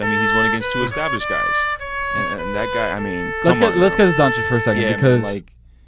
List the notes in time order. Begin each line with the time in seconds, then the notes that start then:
0.01 A4
0.59 B4
0.90 C#5
1.19 D5
1.79 C#5
2.37 B4
2.97 A4